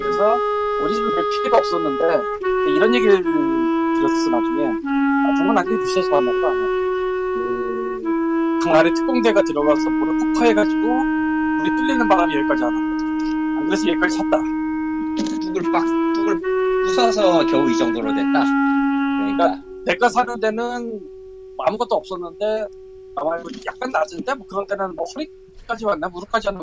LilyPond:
\new Staff \with { instrumentName = "clarinet" } { \time 4/4 \tempo 4 = 75 gis'2. fis'4 | e'2 cis'4 fis'4~ | fis'2 e'2 | dis'1~ |
dis'2.~ dis'8 e'8~ | e'8 fis'4 e'4 cis'4.~ | cis'8 fis'2.~ fis'8~ | fis'1 | }